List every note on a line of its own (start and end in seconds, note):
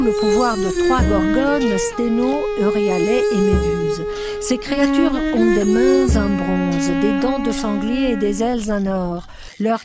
0.00 0.48 G#4
0.52 0.73 F#4
0.73 0.97 F4
0.99 1.46 D#4
1.46 1.92 A#4
1.92 4.66 G#4
4.66 5.14 C#4
5.14 5.37 D#4
5.37 5.60 F4
5.61 6.09 F#4
6.10 8.48 C#4